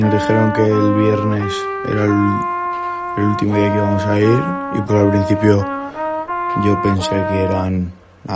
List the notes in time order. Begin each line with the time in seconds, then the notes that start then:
0.01 D4
0.69 C4
1.40 G4
2.07 F4
3.51 D#4
4.20 C#4
4.87 D#4
5.58 C#4
5.93 D#4
6.27 F4
7.00 D#4